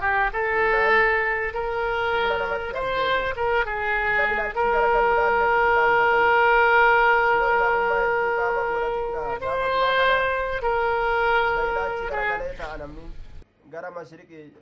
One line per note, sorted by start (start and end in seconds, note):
0.00 0.30 G4
0.33 1.53 A4
1.53 2.74 A#4
2.74 3.34 C5
3.36 3.65 A#4
3.65 4.54 G#4
4.54 9.39 A#4
9.40 10.62 C5
10.62 12.11 A#4
12.11 12.42 G#4